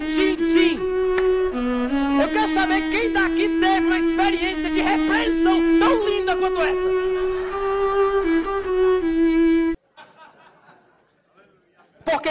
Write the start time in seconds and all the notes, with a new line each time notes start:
0.00 D#4
0.38 E4
0.77 F#4
1.52 B3
1.89 C#4
2.24 D#4
3.01 E4
4.51 D#4
5.24 E4
6.01 F#4
7.50 G4
8.23 E4
8.44 G4
8.64 F#4
9.01 E4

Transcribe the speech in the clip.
tim, tim. Eu quero saber quem daqui teve uma experiência de repreensão tão linda quanto essa. Porque